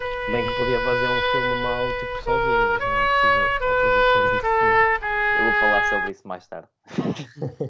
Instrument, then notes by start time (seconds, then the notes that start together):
oboe
0.00 B4
2.26 A#4
2.79 C#5
3.60 B4
4.42 A4
5.01 G#4